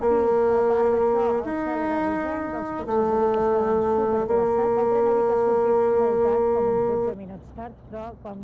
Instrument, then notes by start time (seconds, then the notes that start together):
bassoon
0.00 A#3
1.44 D#4
2.86 A3
4.27 A#3